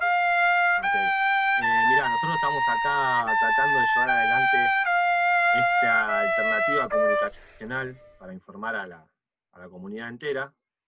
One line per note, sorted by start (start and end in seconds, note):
0.00 0.81 F5
0.82 1.61 G5
1.61 2.02 A5
2.03 3.25 A#5
3.26 4.07 A5
4.07 4.85 G5
4.85 6.06 F5
6.07 6.88 E5
6.90 7.31 D5